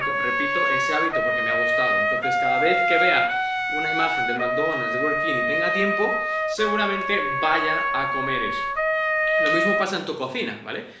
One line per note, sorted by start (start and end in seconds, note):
0.00 1.09 C#5
1.12 2.21 D#5
2.22 3.28 F5
3.28 4.37 F#5
4.38 6.57 D#5
6.58 8.76 C#5
8.76 9.83 D#5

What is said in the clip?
repito ese hábito porque me ha gustado. Entonces, cada vez que vea una imagen del McDonald's, de Burger King y tenga tiempo, seguramente vaya a comer eso. Lo mismo pasa en tu cocina, ¿vale?